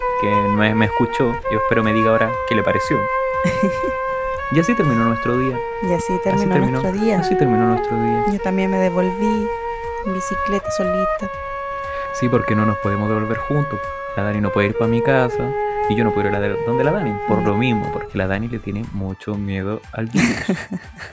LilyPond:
\new Staff \with { instrumentName = "flute" } { \time 4/4 \tempo 4 = 106 b'4 ais'4. c''8 cis''4 | c''2.~ c''8. cis''16~ | cis''4.~ cis''16 ais'2~ ais'16~ | ais'16 gis'8 fis'4 gis'4 ais'4~ ais'16~ |
ais'4.~ ais'16 cis''4 dis''4 cis''16~ | cis''1~ | cis''4. c''8 ais'4 gis'4~ | gis'4 ais'4 gis'2 | }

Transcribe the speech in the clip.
que me, me escuchó. Yo espero me diga ahora qué le pareció. Y así terminó nuestro día. Y así terminó, terminó, nuestro día. Así terminó nuestro día. Yo también me devolví en bicicleta solita. Sí, porque no nos podemos devolver juntos. La Dani no puede ir para mi casa y yo no puedo ir a la donde la Dani. Por No. lo mismo, porque la Dani le tiene mucho miedo al virus.